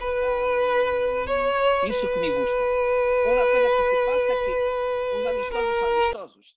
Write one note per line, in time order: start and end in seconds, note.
0.00 1.26 B4
1.26 1.89 C#5
1.89 5.50 B4
5.50 6.13 A#4